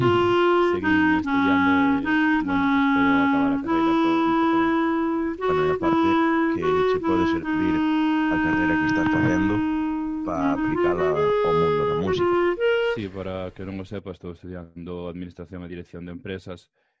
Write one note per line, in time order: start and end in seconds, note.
0.00 0.80 F4
0.80 1.21 D#4
1.23 2.02 C#4
2.02 2.43 D#4
2.44 3.63 C#4
3.63 5.36 E4
5.37 5.78 F#4
5.79 6.58 E4
6.58 6.99 F#4
6.99 7.40 E4
7.41 10.35 D#4
10.35 10.54 C#4
10.54 10.74 D#4
10.74 10.94 F4
10.95 11.13 F#4
11.13 12.04 G#4
12.04 12.14 F#4
12.15 12.56 F4
12.57 12.97 A#4